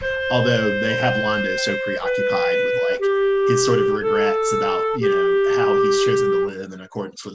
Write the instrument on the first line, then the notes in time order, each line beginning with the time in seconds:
clarinet
0.01 C5
2.03 B4
2.99 G4
4.00 A4
5.00 G4